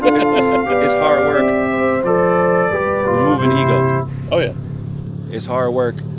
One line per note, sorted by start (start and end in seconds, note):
0.00 0.33 D4
0.00 0.65 F4
0.00 0.67 A4
0.00 1.34 F5
0.33 0.67 C4
0.65 1.35 B3
0.65 2.00 G4
0.65 1.70 D5
1.34 2.03 C4
1.34 2.02 E5
1.70 2.70 C5
2.03 2.70 F3
2.03 2.72 A4
2.03 3.37 D5
2.70 3.38 G3
2.70 3.06 G4
2.70 3.37 B4
3.06 3.39 F4
3.37 4.06 C3
3.37 4.07 E4
3.37 4.06 G4
3.37 4.04 C5